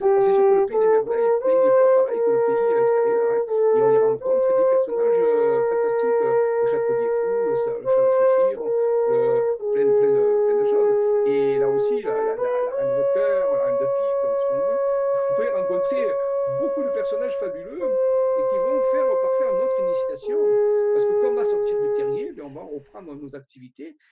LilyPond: \new Staff \with { instrumentName = "horn" } { \time 4/4 \tempo 4 = 86 g'4 a'8 ais'8 c''4 ais'4~ | ais'4 a'4 c''4 ais'4~ | ais'2.~ ais'16 c''8.~ | c''16 ais'4. gis'2~ gis'16~ |
gis'4~ gis'16 a'8 b'8 cis''4.~ cis''16~ | cis''1~ | cis''4. c''2~ c''8~ | c''4 gis'2. | }